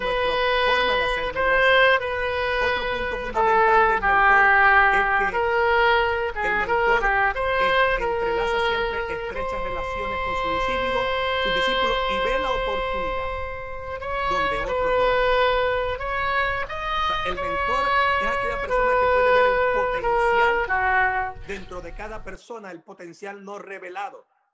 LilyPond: \new Staff \with { instrumentName = "oboe" } { \time 4/4 \tempo 4 = 90 b'2 c''4 b'4~ | b'4 a'4 g'2 | ais'4. gis'8 ais'8 g'8 c''4 | ais'2 c''2~ |
c''1~ | c''4 cis''4 b'2 | cis''4 dis''4 cis''2 | b'2 ais'4 fis'4 | }